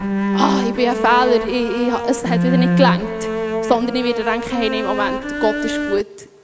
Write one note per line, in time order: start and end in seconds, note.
0.00 0.75 G3
0.76 1.48 A3
1.48 2.23 A#3
2.25 3.00 F3
3.00 3.75 A3
3.75 4.49 A#3
4.49 5.22 C4
5.22 5.97 D4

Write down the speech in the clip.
ah, ich bin ein Fehler, ich, ich, es hat wieder nicht gelangt. Sondern ich werde denken, hey, nein, Moment, Gott ist gut